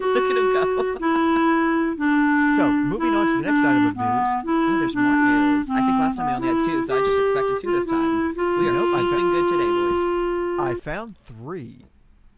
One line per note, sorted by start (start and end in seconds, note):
0.00 0.97 F#4
0.99 1.96 E4
1.96 2.95 D4
2.96 3.43 E4
3.43 3.92 D4
3.94 4.43 B3
4.43 4.92 E4
4.92 5.65 D4
5.65 6.14 C4
6.14 6.38 B3
6.38 6.87 E4
6.87 7.61 G4
7.63 7.85 F4
7.85 8.34 E4
8.35 10.80 F4